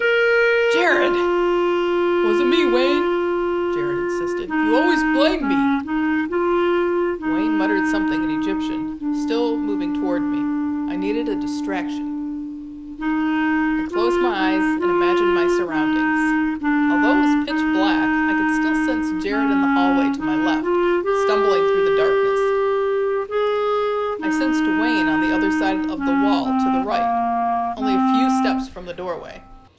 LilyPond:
\new Staff \with { instrumentName = "clarinet" } { \time 4/4 \tempo 4 = 67 ais'4 f'2.~ | f'4 dis'4 cis'8 dis'8 f'4 | dis'2 d'2~ | d'2~ d'8 dis'4 f'8 |
dis'8 f'4 dis'4 d'4 dis'8~ | dis'4. cis'4 dis'8 f'8 g'8~ | g'2 gis'4 dis'4~ | dis'4 cis'8 c'8 ais4 c'4 | }